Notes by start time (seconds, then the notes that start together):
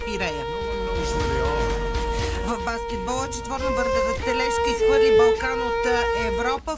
0.00 A#4
3.58 C5
4.21 A#4
4.79 A4
5.37 A#4